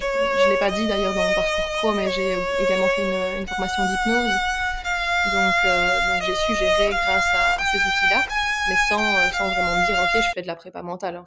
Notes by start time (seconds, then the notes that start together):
0.00 C#5
0.68 D#5
2.06 C#5
3.47 F#5
4.84 F5
6.20 D#5
6.91 F5
7.58 G5
8.29 G#5
8.97 G5
9.32 F5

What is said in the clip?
je je l'ai pas dit d'ailleurs dans mon parcours pro, mais j'ai, également fait une, une formation d'hypnose. Donc, heu, donc j'ai su gérer grâce à à ces outils-là, mais sans, heu, sans vraiment me dire: «OK, je fais de la prépa mentale», en